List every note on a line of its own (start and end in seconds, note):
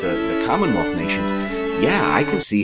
0.00 0.50 C#4
0.00 0.52 E4
0.00 0.97 A4
0.00 0.47 E5
0.47 0.98 D4
0.47 1.46 D4
0.47 0.96 F#5
0.97 1.49 G3
0.97 1.45 B4
0.97 1.97 E5
1.46 1.95 A3
1.46 1.95 C#4
1.46 2.43 A4
1.95 2.43 D3
1.95 2.19 D4
1.95 2.43 F#5
2.19 2.43 C#4